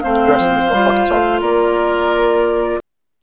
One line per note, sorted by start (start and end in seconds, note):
0.00 0.38 A3
0.00 0.72 C4
0.00 1.40 C5
0.00 1.40 F5
0.38 0.72 F3
0.72 1.06 G3
0.72 2.80 F4
1.09 1.41 A3
1.40 2.80 A#3
1.40 2.80 A#4
1.40 2.80 D5